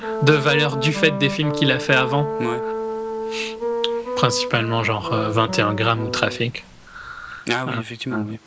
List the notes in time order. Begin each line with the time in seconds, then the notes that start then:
0.00 A3
0.47 A#3
0.69 A3
0.92 G3
1.39 D3
1.86 A3
3.58 A#3
4.03 B3
4.53 G#3
5.00 E3
5.46 F#3
5.92 B2